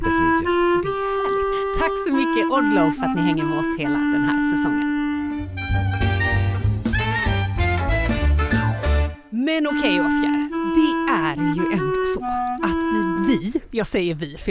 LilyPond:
\new Staff \with { instrumentName = "clarinet" } { \time 4/4 \tempo 4 = 143 e'4 f'4 g'2~ | g'4 e'4 d'4 c'8 d'8 | e'4 d'2.~ | d'4 cis'2.~ |
cis'1~ | cis'2. d'4~ | d'4 e'2 d'8 e'8 | fis'4 b4 e'2 | }